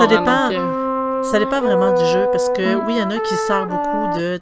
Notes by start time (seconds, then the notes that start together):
0.00 D4
0.53 C4
1.59 B3
2.63 E4
3.14 A4
3.67 D4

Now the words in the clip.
Mais ça dépend. Euh. Ça dépend vraiment du jeu, parce que mm. oui, il y en a qui sortent beaucoup de